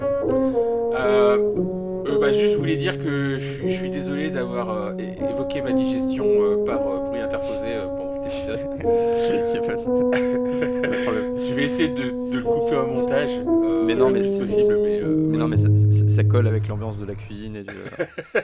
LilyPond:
\new Staff \with { instrumentName = "tuba" } { \time 4/4 \tempo 4 = 116 cis'8 c'8 ais4 gis4 fis4 | gis4 cis2 fis4~ | fis2 cis'4 c'4 | gis4 cis'2.~ |
cis'4 ais2 b4~ | b1 | ais4 b4 e'4 g4 | gis4 dis4 gis,2 | }